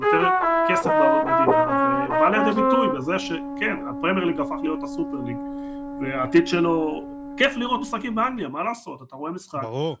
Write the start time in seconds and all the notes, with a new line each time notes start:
0.02 G#4
0.21 F#4
0.42 E4
0.87 D#4
1.26 E4
1.49 D#4
1.67 C#4
2.11 D#4
2.33 C#4
2.54 C4
2.95 C#4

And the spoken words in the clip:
יותר כסף במדינה, ובא לידי ביטוי בזה שכן, הפרמייר ליג הפך להיות הסופר ליג, והעתיד שלו כיף לראות משחקים באנגליה, מה לעשות, אתה רואה משחק, ברור.